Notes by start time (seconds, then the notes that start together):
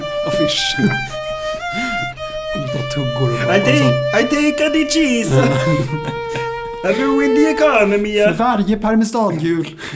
0.00 D5
0.56 G5
1.09 D#5
1.59 F5
2.16 D#5
2.67 D5
5.30 C5
5.86 A#4
6.90 A4